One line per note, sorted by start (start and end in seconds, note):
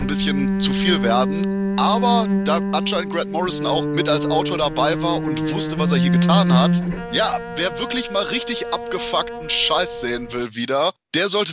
0.00 3.46 G3
3.46 4.62 D3
4.62 5.76 D#3
5.76 6.91 F3
6.95 10.42 A#3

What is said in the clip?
ein bisschen zu viel werden. Aber da anscheinend Grant Morrison auch mit als Autor dabei war und wusste, was er hier getan hat, ja, wer wirklich mal richtig abgefuckten Scheiß sehen will wieder, der sollte